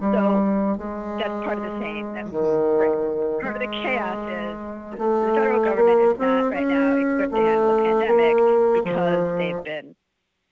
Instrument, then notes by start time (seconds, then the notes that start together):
bassoon
0.00 G3
0.77 G#3
2.31 D#3
3.43 G#3
4.98 A3
5.75 A#3
6.18 C4
6.52 C#4
7.31 A3
8.06 A#3
8.84 F3